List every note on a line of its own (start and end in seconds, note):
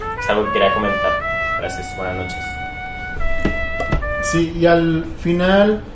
0.00 0.16 A4
0.16 0.36 B4
0.42 0.82 C#5
0.82 1.20 D5
1.20 1.60 E5
1.63 3.19 F#5
3.19 3.99 E5
4.00 4.40 D5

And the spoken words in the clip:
es algo que quería comentar. Gracias, buenas noches. Sí, y al final,